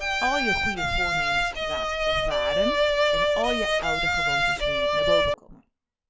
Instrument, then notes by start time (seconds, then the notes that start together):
violin
0.00 G5
0.76 F5
1.55 D#5
2.30 D5
3.43 D#5
3.82 F5
4.59 D5